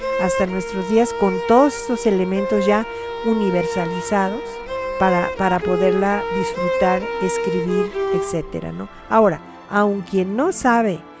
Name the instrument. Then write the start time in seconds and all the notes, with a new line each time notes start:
violin
0.00 C5
0.48 A#4
2.34 C5
2.80 A#4
4.66 C5
5.35 A#4
5.60 G#4
6.09 A#4
6.54 C5
7.00 A#4
7.67 G#4
7.93 G4